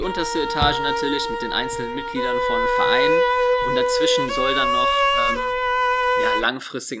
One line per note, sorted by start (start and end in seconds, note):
0.02 2.15 A#4
2.15 4.28 B4
4.28 5.35 C#5
5.35 6.42 B4